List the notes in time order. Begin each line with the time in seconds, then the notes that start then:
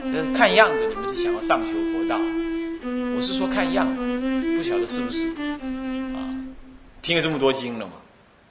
0.00 C4
0.46 A4
0.94 G4
1.15 F4
1.40 E4
2.82 B3
3.28 C4
3.96 B3
4.19 C4
4.42 E4
4.64 F4
4.89 B3
5.12 E4
5.36 D4
5.59 C4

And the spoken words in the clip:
呃，看样子你们是想要上求佛道。我是说看样子，不晓得是不是。啊，听了这么多经了嘛，